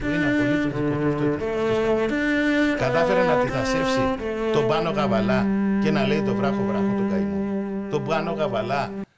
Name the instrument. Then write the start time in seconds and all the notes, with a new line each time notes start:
cello
0.02 D4
0.71 D3
1.39 A3
2.09 D4
2.77 B3
3.49 C4
4.19 A3
4.86 G3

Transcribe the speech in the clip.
που είναι απολύτως δικό του. Αυτό ήταν, αυτός ήταν ο Μίκης. Κατάφερε να αντιθασεύσει τον Πάνο Γαβαλά και να λέει το βράχο βράχο τον καημό μου. Τον Πάνο Γαβαλά